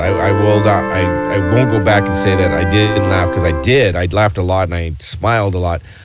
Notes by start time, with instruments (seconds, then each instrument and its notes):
0.00 bassoon A3, clarinet E4, oboe A4, flute C5
0.47 bassoon G3
0.92 bassoon F3, clarinet D4
1.39 bassoon D3
1.85 bassoon G3, oboe G4, flute B4
2.77 bassoon C3, clarinet E4, flute C5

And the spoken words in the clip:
I, I will not. I, I won't go back and say that I didn't laugh because I did. I laughed a lot and I smiled a lot.